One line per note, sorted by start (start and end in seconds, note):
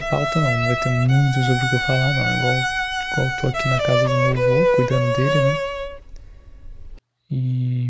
0.00 1.08 E5
1.08 3.53 F#5
3.54 3.79 E5
3.79 4.06 D5
4.06 4.34 C#5
4.36 4.89 B4
4.89 5.98 C#5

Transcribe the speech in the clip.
pauta não, não vai ter muito sobre o que eu falar não, igual, igual tô aqui na casa do meu avô, cuidando dele, né? E